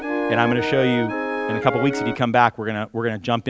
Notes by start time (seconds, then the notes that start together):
0.00 D4 F4 A#4 G#5
0.53 D#4 F#5
1.08 C4 G#4 G#5
1.62 C#4 F5
1.89 D#4 F#5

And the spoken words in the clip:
And I'm going to show you in a couple weeks if you come back we're going to we're going to jump